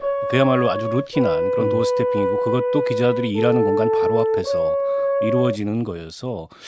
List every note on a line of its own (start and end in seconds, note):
0.00 1.09 C#5
1.13 3.34 B4
3.34 4.44 A4
4.44 5.55 C#5